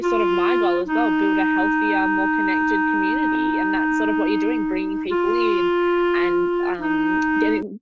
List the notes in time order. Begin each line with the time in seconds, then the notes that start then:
0.00 F4
0.85 D#4
5.07 F4
6.78 D#4